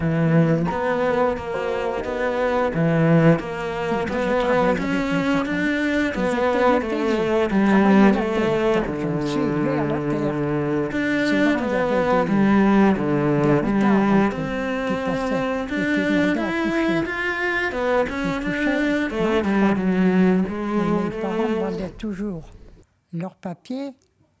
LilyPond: \new Staff \with { instrumentName = "cello" } { \time 4/4 \tempo 4 = 88 e4 b4 ais4 b4 | e4 ais4 b4 cis'4 | d'4 b4 a4 g4 | a4 d2. |
d'4 b4 g4 d4 | g4 c'2 d'4 | e'4 f'4 b8 cis'8 d'4 | a8 g8 fis4 gis4 a4 | }